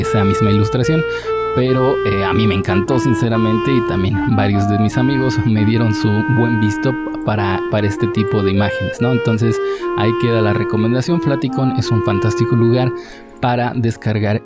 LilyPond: \new Staff \with { instrumentName = "clarinet" } { \time 4/4 \tempo 4 = 147 a'2 ais'4 a'4 | g'2~ g'8 f'8 e'4 | f'2 d'8 c'8 ais4 | dis'4. d'8 dis'2~ |
dis'2 f'4 dis'8 f'8 | g'4 c''4 ais'4 g'4 | f'2. e'4 | c'4 f'2. | }